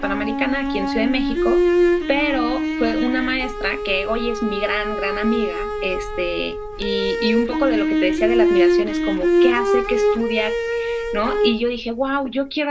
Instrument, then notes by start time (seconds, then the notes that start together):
viola
0.00 C#4
1.35 F4
2.01 D#4
3.39 G#4
6.81 A#4
7.49 D#4
8.18 F4
8.86 D#4
9.21 F4
9.54 G4
9.85 G#4
10.20 A#4
11.24 G#4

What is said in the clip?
Panamericana aquí en Ciudad de México pero fue una maestra que hoy es mi gran, gran amiga, este, y, y, un poco de lo que te decía de la admiración es como, ¿qué hace? ¿Qué estudia? ¿No? Y yo dije, wow, yo quiero